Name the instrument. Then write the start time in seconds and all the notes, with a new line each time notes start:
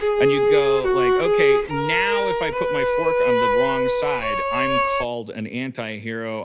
violin
0.00 G#4
0.84 F#4
1.23 G#4
1.69 A#4
2.52 B4
4.21 C#5